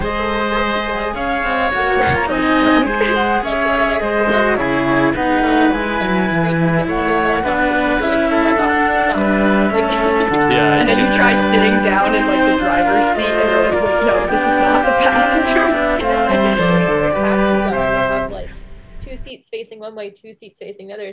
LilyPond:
<<
  \new Staff \with { instrumentName = "flute" } { \time 4/4 \tempo 4 = 105 dis''2 f''4 fis''8. ais''16 | gis''4. fis''8 e''4 dis''4 | cis''4 fis''4 gis''2 | fis''2 e''4 fis''4 |
e''2 fis''4 g''4~ | g''2 f''4 dis''4 | d''4 g''4 f''4 e''4 | f''8 e''8 d''2 e''4 | }
  \new Staff \with { instrumentName = "oboe" } { \time 4/4 c''2 cis''2 | dis''4 c''4 cis''4 c''4 | gis'4 b'2. | cis''4 b'4. a'4. |
b'4 a'2 b'4~ | b'4 c''4. ais'8 c''4 | ais'8. gis'16 g'2. | c''2 b'4 c''4 | }
  \new Staff \with { instrumentName = "cello" } { \time 4/4 gis'2. fis'8 f'8 | dis'4 gis'2~ gis'8 fis'8 | e'4 dis'4 e'2~ | e'4 d'4 e'4 d'4~ |
d'4 cis'4 d'2~ | d'4 dis'4 f'2~ | f'4 d'4 c'8 d'8 e'8 d'8 | c'4 a'4 g'2 | }
  \new Staff \with { instrumentName = "cello" } { \time 4/4 gis2 cis'8 c'8 ais4 | c'4 gis4 cis'4 gis4 | cis4 b8 a8 gis8 fis8 e4 | a4 b4 cis'4 d'4 |
g4 a4 d4 g4~ | g4 c'4 d'4 a4 | ais4 b4 c'4. b8 | a8 g8 f8 d8 g4 c4 | }
>>